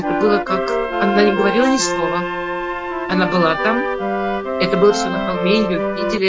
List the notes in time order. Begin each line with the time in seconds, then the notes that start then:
0.00 D4 F4 B4 G5
0.24 F5
0.45 C4 G4 C5 E5
0.66 A#3
0.88 A3 F4 F5
1.13 D4
1.34 A#3 G5
1.55 C4 E4
1.77 F3 F4 A5
2.68 F4
2.89 E4
3.08 D4 D5
3.32 C4
3.52 B3 G4 G5
3.97 G3 B4 F5
4.43 C4 C5 E5
4.85 A3 C4 F5
5.10 G3 E5
5.30 F3 A4 D5
5.73 G3 G4 B4
5.95 F4